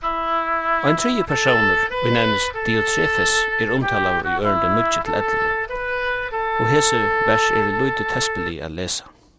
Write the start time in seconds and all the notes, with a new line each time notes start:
0.01 E4
1.28 A4
1.89 B4
2.54 A4
3.81 G4
4.23 F#4
4.43 E4
5.04 A4
5.69 B4
6.31 A4